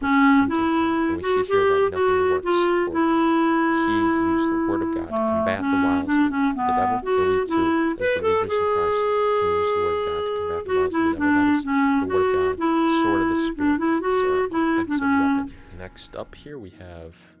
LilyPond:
\new Staff \with { instrumentName = "clarinet" } { \time 4/4 \tempo 4 = 124 cis'4 e'4. fis'8 g'4 | fis'4 f'4 e'2~ | e'2~ e'8 a4 cis'8~ | cis'8 d'8 cis'8 b4 fis'4 e'8~ |
e'8 b'8 a'8 gis'2~ gis'8~ | gis'2 fis'8 e'8 d'4 | cis'4 fis'4 e'2 | d'8 e'8 fis'4 e'8. d'16 cis'4 | }